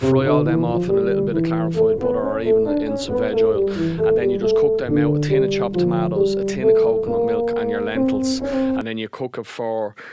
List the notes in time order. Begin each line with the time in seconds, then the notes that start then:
0.01 C3
0.25 D3
0.45 E3
0.66 F3
0.87 G3
1.31 E3
1.74 A3
2.01 B3
2.22 C#4
2.44 A3
2.65 D4
2.86 C#4
3.09 B3
3.32 A3
3.53 G3
3.75 E3
3.97 A3
4.20 G3
4.41 A3
4.87 D3
5.29 G3
5.74 F3
6.14 G3
6.61 A3
7.07 A#3
7.94 C4
8.40 C#4
8.51 C4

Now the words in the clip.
Fry all them off in a little bit of clarified butter, or even in some veg oil, and then you just cook them out. A tin of chopped tomatoes, a tin of coconut milk, and your lentils, and then you cook it for